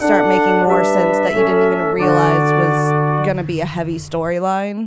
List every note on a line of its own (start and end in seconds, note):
0.00 1.32 D4
0.00 0.65 D4
0.00 0.67 A4
0.00 0.66 F#5
0.65 1.31 G3
0.65 1.33 B4
0.65 1.98 E5
1.32 1.98 A3
1.32 1.98 C#4
1.32 3.31 A4
1.98 3.30 D3
1.98 3.32 F#4
1.98 3.30 D5